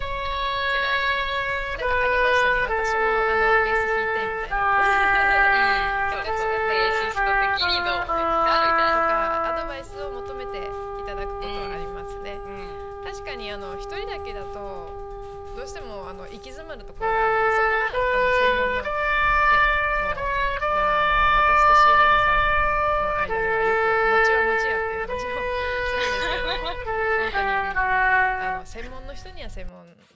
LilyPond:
\new Staff \with { instrumentName = "oboe" } { \time 4/4 \tempo 4 = 67 cis''2 b'4 a'4~ | a'4 g'2 a'4 | g'8 f'8 e'2 g'4~ | g'1~ |
g'2. a'4 | b'4 d''4. cis''8 d''4~ | d''2 a'2 | b'2 a'8 g'8 fis'4 | }